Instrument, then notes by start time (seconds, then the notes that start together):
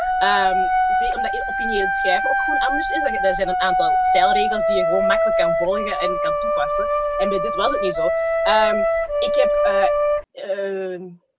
flute
0.00 F#5
1.14 G5
3.43 F#5
4.53 E5
5.70 D5
7.93 E5
9.07 D5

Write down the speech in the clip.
Um, omdat opinie het schrijven ook gewoon anders is. Er zijn een aantal stijlregels die je gewoon makkelijk kan volgen en kan toepassen. En bij dit was het niet zo. Um, ik heb... Uh,